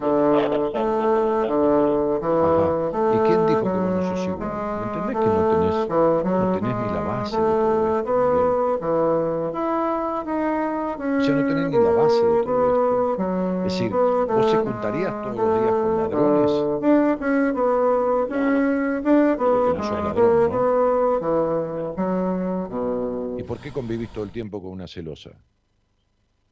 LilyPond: \new Staff \with { instrumentName = "bassoon" } { \time 4/4 \tempo 4 = 82 d4 a4 d4 e4 | a4 fis4 gis4 a4 | e8 fis8 gis4 a4 b4 | e4 e'4 dis'4 cis'4 |
ais4 b4 fis4 b8 a8 | gis4 a4 d4 d'8 cis'8 | b4 cis'4 d'8 b8 gis8 ais8 | b4 e4 fis4 b,4 | }